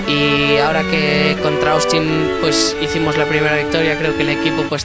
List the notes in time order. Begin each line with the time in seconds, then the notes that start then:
0.00 A3 A4 C#5 E5
0.70 F#3 A#4 F#5
1.05 E5
1.36 B3 F#4 B4 D5
1.72 G4
2.04 C#4 F#4 A4 E5
2.38 E4
2.70 D4 F#5
3.68 G5
4.03 C#4 E4 A5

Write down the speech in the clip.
Y ahora que contra Austin pues hicimos la primera victoria, creo que el equipo pues